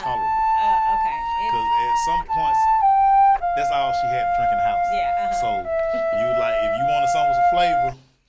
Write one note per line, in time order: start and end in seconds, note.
0.00 1.09 A5
1.09 2.22 A#5
2.28 2.81 A5
2.81 3.38 G5
3.40 5.64 F5
5.64 6.77 E5
6.77 7.90 F5